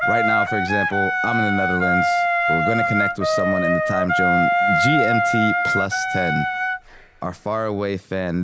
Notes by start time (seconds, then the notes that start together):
0.00 F5
0.46 F#5
0.68 G#5
0.91 F#5
1.80 F5
3.20 D#5
4.08 F5
5.90 F#5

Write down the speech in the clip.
Right now, for example, I'm in the Netherlands, but we're going to connect with someone in the time zone GMT plus 10 our faraway fan.